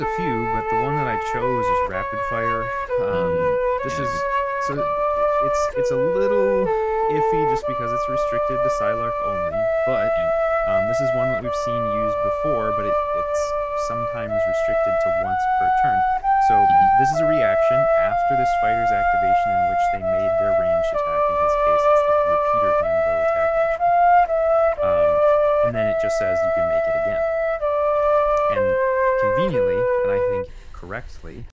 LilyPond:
\new Staff \with { instrumentName = "flute" } { \time 4/4 \tempo 4 = 63 a'4. b'8 cis''4 b'4 | cis''4 d''4 b'4 a'4 | d''2 e''2 | d''2. e''4 |
fis''4 g''4 e''4 f''4~ | f''4 e''4 d''2 | e''4 f''8 e''8 d''4 e''4~ | e''4 d''4 c''4 b'4 | }